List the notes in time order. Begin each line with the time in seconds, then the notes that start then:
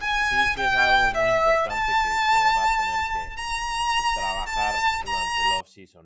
0.00 G#5
0.57 G5
1.14 E5
1.69 A5
3.36 A#5
4.46 A5
5.06 A#5